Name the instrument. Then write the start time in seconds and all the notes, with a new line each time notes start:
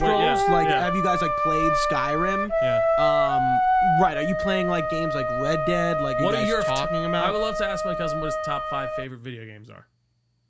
flute
0.00 G4
0.83 D5
2.49 E5
3.28 F#5
4.11 D#5